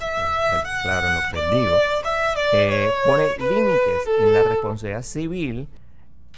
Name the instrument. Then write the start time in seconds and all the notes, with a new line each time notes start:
violin
0.00 E5
0.64 F#5
1.34 D5
2.04 E5
2.36 D5
2.69 C#5
3.39 B4
4.05 A4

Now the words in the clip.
para estar claro en lo que les digo, eh, pone límites en la responsabilidad civil